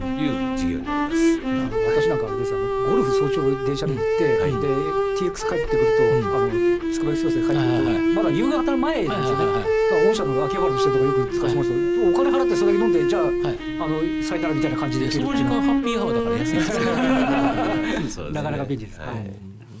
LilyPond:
\new Staff \with { instrumentName = "viola" } { \time 4/4 \tempo 4 = 106 c'4. d'8 e'8 c'8 a'4 | g'2. a'4 | g'4. a'16 ais'16 a'4 g'8 f'8 | e'1 |
g'4 a'4 g'2 | f'1 | dis'2. cis'4 | ais4 dis'8 ais8 c'8 cis'8 dis'4 | }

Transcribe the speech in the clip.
いう事業になります、私なんかあれですよ、あのゴルフ早朝電車で行って、はい、で TX 帰ってくると、あのつくばエクスプレスで帰ってくると、はいはい、まだ夕方の前なんですよね、はいはいはい、だから御社の秋葉原の支店とかよく使わせてもらうと、はい、お金払ってそれだけ飲んで、じゃあ、はい、あのさよならみたいな感じでその時間、ハッピーアワーだから安いですよ、 なかなか便利です。はい